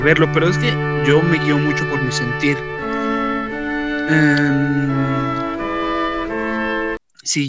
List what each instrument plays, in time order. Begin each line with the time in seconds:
0.00 double bass D3, cello F#4, oboe A4 D5
2.77 double bass A3, cello C#4, oboe E5
3.49 cello D4, double bass D4, oboe F#5
4.87 double bass C#4, cello E4, oboe E5
5.58 double bass G#3, oboe B4 D5
6.28 double bass A3, oboe A4 C5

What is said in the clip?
verlo, pero es que yo me guío mucho por mi sentir. Em, si